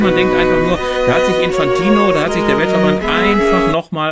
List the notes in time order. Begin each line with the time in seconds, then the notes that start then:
0.00 B2 D#4 F#4 B4
0.73 B3 F#4 B4 D#5
1.49 A#3 C#5
2.23 G#3 A#4 D#5
2.62 F#3
3.00 G#3 B3 G#4 E5
3.36 A#3 C#4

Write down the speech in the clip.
Man denkt einfach nur, da hat sich Infantino, da hat sich der Weltverband einfach nochmal